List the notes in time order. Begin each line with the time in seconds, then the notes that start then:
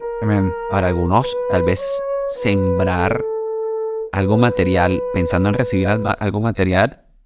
0.00 A#4
1.20 B4
1.76 C#5
2.36 B4
2.95 A4
4.13 B4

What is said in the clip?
Amén. Para algunos, tal vez sembrar algo material, pensando en recibir algo material,